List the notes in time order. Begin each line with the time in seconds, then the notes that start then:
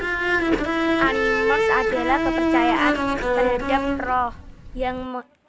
0.00 F4
0.42 E4
0.58 D4
0.64 E4
1.06 A4
1.93 E4
2.77 D4
2.96 C#4
3.21 B3
3.60 C#4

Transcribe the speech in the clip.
animers adalah kepercayaan terhadap roh yang